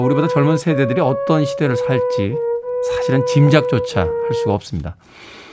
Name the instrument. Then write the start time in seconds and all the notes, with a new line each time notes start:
horn
0.00 B4
0.67 C#5
1.62 B4
2.30 A#4
2.62 B4
3.91 A#4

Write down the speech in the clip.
우리보다 젊은 세대들이 어떤 시대를 살지 사실은 짐작조차 할 수가 없습니다.